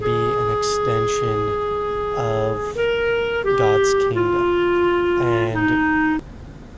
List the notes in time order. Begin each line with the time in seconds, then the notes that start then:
0.01 G#4
2.75 A#4
3.44 G4
4.13 F4
5.52 D#4